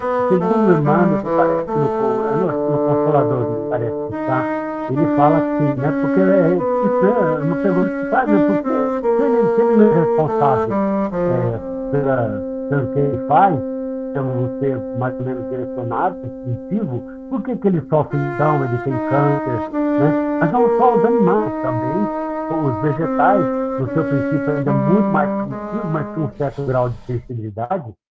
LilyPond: \new Staff \with { instrumentName = "bassoon" } { \time 4/4 \tempo 4 = 73 b8 a8 g8 e8 a4 d4~ | d4 dis'4 d'4 cis'4 | b4 cis'4 d'8 c'8 ais4~ | ais8 a8 g8 f8 c'2~ |
c'1~ | c'2 f'4 dis'4 | d'4 ais4 dis'2 | c'4 cis'4 g4 gis4 | }